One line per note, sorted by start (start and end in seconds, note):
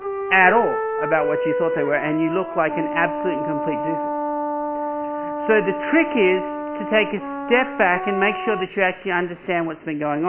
0.00 0.38 G4
0.42 1.16 A4
1.16 1.91 B4
1.91 2.66 E4
2.66 7.16 D4
7.17 7.92 C#4
7.93 8.68 F#4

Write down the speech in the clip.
at all about what you thought they were, and you look like an absolute and complete doofus. So the trick is to take a step back and make sure that you actually understand what's been going